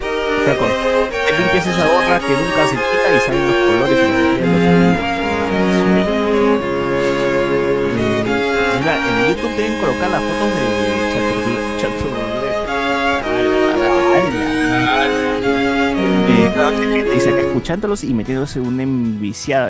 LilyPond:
<<
  \new Staff \with { instrumentName = "violin" } { \time 4/4 \tempo 4 = 109 dis''2 g''4 gis''4 | ais''4 gis''4 g''2 | f''2 dis''4. cis''8~ | cis''2~ cis''8 dis''8 f''4 |
g''4 gis''2.~ | gis''2 dis''4 f''4 | dis''4 cis''4 fis''2 | f''4 dis''2 cis''4 | }
  \new Staff \with { instrumentName = "violin" } { \time 4/4 ais'4 c''4 cis''4 dis''4 | cis''4 c''4 cis''4 c''8 ais'8 | gis'4 ais'2 gis'4 | f'2~ f'8 fis'8 gis'4 |
ais'4 c''2.~ | c''2. cis''4 | ais'2. gis'4~ | gis'4 ais'4 gis'2 | }
  \new Staff \with { instrumentName = "viola" } { \time 4/4 g'4. gis'8 ais'4 gis'4~ | gis'8 g'8 gis'4 f'4 e'4 | c'4 cis'2 c'4 | gis2. cis'4~ |
cis'4 dis'2.~ | dis'2 gis'2 | fis'4 f'4 dis'2 | cis'4. c'16 ais16 c'4 f'4 | }
  \new Staff \with { instrumentName = "cello" } { \time 4/4 dis'8 d'8 c'4 ais4 c'4 | cis'8 dis'8 f'4 ais4 c'4 | f4 ais8 gis8 fis4 gis4 | cis2. cis'8 c'8 |
ais4 gis2.~ | gis2. cis'4 | dis'4 ais4 dis'4 c'4 | cis'4 fis4 gis4 cis4 | }
>>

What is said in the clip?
Franco, te limpias esa gorra que nunca se quita y salen los colores y las estrellas de los olivos. Dice Nueva Venezuela. ¿no? Eh, en el YouTube deben colocar las fotos de Chaturle- Chaturlet. Ah, la- Ah, ala. Eh, buenas noches, gente. Dice acá escuchándolos y metiéndose un enviciado.